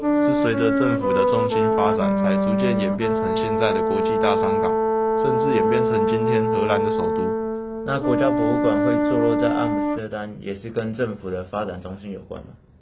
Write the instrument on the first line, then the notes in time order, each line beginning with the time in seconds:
bassoon
0.00 D4
0.50 C#4
1.00 B3
1.49 A3
1.97 G3
2.98 A3
8.00 D4